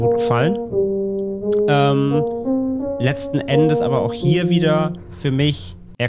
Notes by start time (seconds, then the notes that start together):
0.00 A#3
0.71 G3
1.41 G#3
2.10 A#3
2.44 C4
2.79 C#4
3.50 A#3
4.22 F3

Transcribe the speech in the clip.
gut gefallen. Ähm, letzten Endes aber auch hier wieder für mich, er